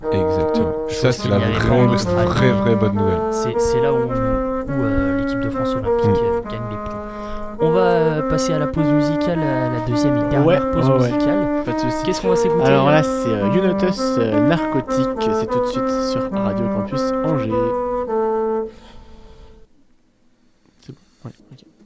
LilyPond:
\new Staff \with { instrumentName = "bassoon" } { \time 4/4 \tempo 4 = 103 dis2 gis4 g8 f8 | g4 a4 ais4 c'4 | cis'4. c'8 ais4 gis4~ | gis4 ais4 c'4 d'4 |
dis'4 d'4 c'4 d'4 | dis'4 ais4 c'4 g4 | c'8 d'8 dis'8 c'8 a8 b8 c'4 | g4 c'4 b4 a4 | }